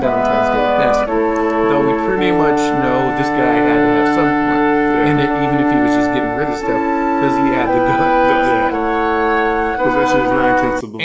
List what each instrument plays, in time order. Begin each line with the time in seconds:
0.00 bassoon G#3, clarinet B3, oboe B4, flute E5
0.55 flute D5
1.06 bassoon A3, clarinet E4, oboe A4, flute C#5
2.14 bassoon D3, clarinet D4, flute F#5
5.26 bassoon D4
6.61 bassoon C#4, clarinet E4, flute A5
7.65 bassoon B3, oboe B4, flute G5
8.69 bassoon A3, oboe C#5, flute F#5
9.76 bassoon B3, clarinet D#4, oboe B4
10.29 oboe F#4